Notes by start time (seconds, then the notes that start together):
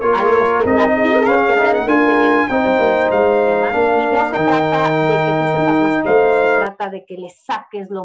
0.00 A#3 F4 A#4 C#5
0.64 C4 D#4 D#5
0.93 G#4
1.26 C#4 F5
1.57 D#4
1.73 F#5
1.84 D4 F4 A#4 G#5
2.48 C4 D#4 C5 G5
2.78 A#3
3.11 G#3 F5
3.71 A#3 D4 A#4
4.34 D#3 D#4 G5
5.57 D#4
6.04 A3 C5 F5